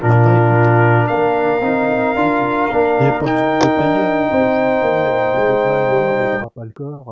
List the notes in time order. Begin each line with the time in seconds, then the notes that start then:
0.00 A#2 D4 F4 A#4
1.06 A#3 A#4 F5
1.60 C4 D#4
2.15 D4 F4
2.71 A#3 D4
3.21 D#4 G5
3.76 D4
4.29 C4 C5
4.81 A#3
5.36 G#3
5.88 G3